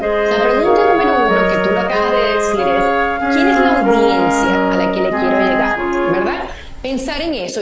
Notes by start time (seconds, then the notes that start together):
0.00 G#3 G#4 C5 D#5
0.63 D#3 C#5 F5
0.96 C#3 F#5
1.27 F#3 A#4 D#5
1.90 G#3 G#4 C5
2.55 C#3 C#5 F5
3.20 C#4 G#4
3.53 C4
3.84 A#3 A#4
4.15 G#3
4.46 F#3 D#5
5.09 G#3 C4 G#4
5.75 C#3 F4 C#5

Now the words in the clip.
La pregunta número uno que tú lo acabas de decir es, ¿quién es la audiencia a la que le quiero llegar? ¿Verdad? Pensar en eso.